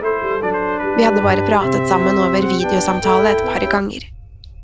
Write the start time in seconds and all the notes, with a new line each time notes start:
0.00 A3 E4 A4 C5
0.21 G3
0.41 F#3 D4 D5
0.53 C5
0.78 G3 G4 B4
1.21 G2
1.60 C3 C4 E5
2.02 C4
2.41 F#5
2.60 B3 D4 G5
2.99 A3 E4 A4
3.42 B3
3.61 C#4 G4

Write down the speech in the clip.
Vi hadde bare pratet sammen over videosamtale et par ganger.